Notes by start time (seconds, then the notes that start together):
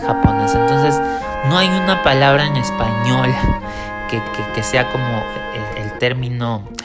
0.00 A#3 C#4 A#4 G5
1.20 G#3 D#4 C5 G#5
2.39 G3 C#5 A#5
3.60 G#3 C5 G#5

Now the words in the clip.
japonés. Entonces, no hay una palabra en español que, sea como el, término,